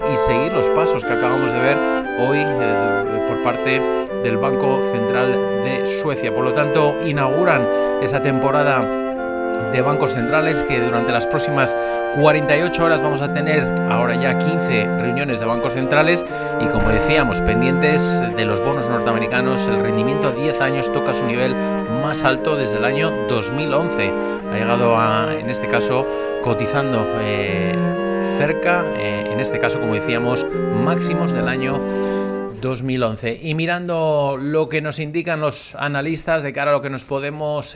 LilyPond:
<<
  \new Staff \with { instrumentName = "clarinet" } { \time 4/4 \tempo 4 = 59 e''4 f''4 g''8 f''8 e''4 | d''2 c''4 d''4 | e''4 f''2 g''4~ | g''4 f''2 d''8 dis''8 |
f''2 d''4 dis''4 | d''4 dis''4 c''4 ais'4 | dis''4 c''8 cis''8 dis''4 cis''4 | c''4 ais'4 gis'4 g'4 | }
  \new Staff \with { instrumentName = "horn" } { \time 4/4 c''8 b'8 a'4 g'4. a'8 | b'2 a'4 g'4~ | g'4 f'8 g'8 a'4 d''4 | c''8 g'8 a'2 f'4 |
ais'4 a'4 ais'2~ | ais'2 gis'4 f'4 | ais'4 gis'2~ gis'8 ais'8~ | ais'8 gis'4 g'4 f'16 dis'16 d'4 | }
  \new Staff \with { instrumentName = "horn" } { \time 4/4 a'8 g'8 f'8 e'8 d'4 e'8 fis'8 | g'2 e'4 d'4 | c'2 f'2 | e'4 c'2 ais8 c'8 |
d'4 f'2 g'4 | f'4 dis'2 d'4 | dis'2~ dis'8 f'16 fis'16 f'4 | dis'4.~ dis'16 cis'16 c'8 d'16 c'16 b4 | }
  \new Staff \with { instrumentName = "cello" } { \time 4/4 a4 d'8 c'8 b4 c'4 | g2 a4 b4 | c'4 a4 d'8 c'8 ais4 | c'4 f2 ais4 |
d8 dis8 f4 ais8 gis8 g8 gis8 | ais8 gis8 g8 dis8 gis4 ais16 gis8. | g8 dis8 gis8 ais8 c'4 f8 g8 | gis4 dis4 f4 g4 | }
>>